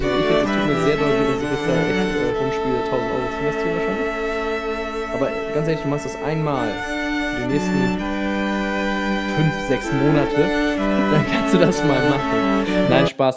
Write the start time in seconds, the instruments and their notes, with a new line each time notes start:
0.00 cello B3, viola D4, violin F#4 D5
0.22 cello A3
0.43 cello G3, violin B4 E5
0.71 cello E3, violin G4
0.92 cello A3, viola C#4, violin A4
1.39 cello D3, viola D4, violin F#5
1.64 cello E3
1.87 cello F#3
2.11 cello D3
2.34 cello A3, viola C#4, violin E5
6.54 viola D4, cello D4, violin F#5
7.49 cello F#3, violin A5
7.98 cello G3, violin B4 G5
9.83 cello C#4, viola E4, violin A4
10.30 viola D4, cello D4, violin F#5
10.77 cello G3, violin B4 E5
11.24 cello A3, viola C#4, violin A4
11.71 cello D3, viola D4, violin F#5
12.17 cello A3, viola C#4, violin E5
12.40 cello G3
12.65 cello F#3, viola D4, violin D5
12.87 cello E3, viola E4, violin G#4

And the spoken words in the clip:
so wie ich jetzt. Es tut mir sehr doll weh, dass ich jetzt da echt äh, rumspiele, 1000 Euro zu investieren wahrscheinlich. Aber äh, ganz ehrlich, du machst das einmal für die nächsten fünf, sechs Monate, dann kannst du das mal machen. Nein, Spaß.